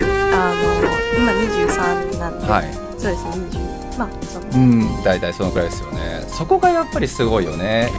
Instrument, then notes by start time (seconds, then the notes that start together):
cello
0.02 G4
0.40 G#4
0.85 A#4
1.47 G#4
1.70 G4
2.11 F4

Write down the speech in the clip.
あの今23なんで、はい。そうですね20まあそのうん大体そのくらいですよね。そこがやっぱりすごいよね。